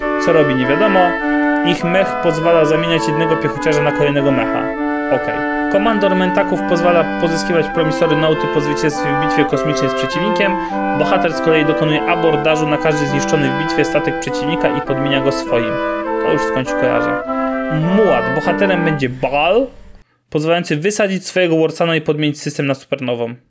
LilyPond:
<<
  \new Staff \with { instrumentName = "flute" } { \time 4/4 \tempo 4 = 101 d''4 e''4 fis''4 e''4 | d''4 cis''4 b'4 e''4 | fis''2 a''4 g''4~ | g''2 a''4 g''4 |
e''4 a''4 g''8 f''8 e''8 d''8 | fis''4. g''2~ g''8 | fis''4 e''4 d''4 c''4 | d''4 e''4 d''8. c''16 ais'4 | }
  \new Staff \with { instrumentName = "oboe" } { \time 4/4 a'2. b'4~ | b'4 a'4 gis'4 a'4~ | a'2. b'4~ | b'4 c''2 d''4 |
c''2 b'4 g'4 | c''4 b'2.~ | b'8 a'8 g'8 a'8 b'4 a'4 | g'8 f'8 e'8 g'8 a'4. g'8 | }
  \new Staff \with { instrumentName = "clarinet" } { \time 4/4 fis'4 e'4 d'4 b4 | e'2 d'4 e'4 | d'1~ | d'4 e'4 f'4 d'4 |
g'4 f'8 e'8 d'4 e'4~ | e'4 dis'4 e'2 | d'4 e'2. | d'4 c'4 a4 d'4 | }
  \new Staff \with { instrumentName = "bassoon" } { \time 4/4 d'4 cis'4 d'4 gis4~ | gis4 a4 b4 cis'4 | d'2 fis4 g4~ | g4 c'8 b8 a4 b4 |
c'4 f4 g4 c'8 b8 | a4 b4 g4 e4 | b4 c'4 gis4 a4 | b4 c'4 fis4 g4 | }
>>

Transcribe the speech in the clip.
Co robi, nie wiadomo. Ich mech pozwala zamieniać jednego piechociarza na kolejnego mecha. Ok. Komandor Mentaków pozwala pozyskiwać promisory noty po zwycięstwie w bitwie kosmicznej z przeciwnikiem. Bohater z kolei dokonuje abordażu na każdy zniszczony w bitwie statek przeciwnika i podmienia go swoim. To już skądś kojarzę. Muad. Bohaterem będzie Baal, pozwalający wysadzić swojego Warsana i podmienić system na supernową.